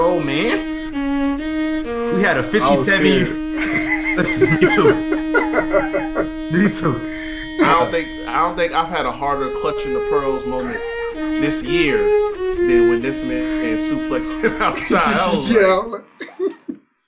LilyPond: \new Staff \with { instrumentName = "viola" } { \time 4/4 \tempo 4 = 129 dis'2 cis'4 dis'4 | ais4 dis'2.~ | dis'1~ | dis'1~ |
dis'1 | gis'2. ais'4 | dis'4 f'8 gis'4 fis'8 f'4 | dis'1 | }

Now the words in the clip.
old man. We had a was 57 year. scared. Listen, me too. me too. I don't think I don't think I've had a harder clutching the pearls moment this year than when this man and suplexed him outside. Was like, yeah. Like-